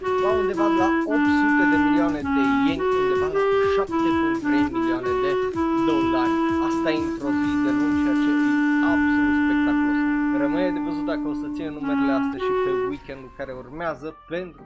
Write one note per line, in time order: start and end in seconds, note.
0.00 0.53 F#4
0.53 1.07 E4
1.07 2.18 D4
2.20 2.76 C#4
2.76 3.30 F#4
3.30 3.86 G4
3.88 4.40 E4
4.40 4.68 D4
4.70 4.98 E4
4.99 5.52 F#4
5.52 7.18 E4
7.21 11.79 D4
11.79 12.34 C#4
12.36 12.92 F#4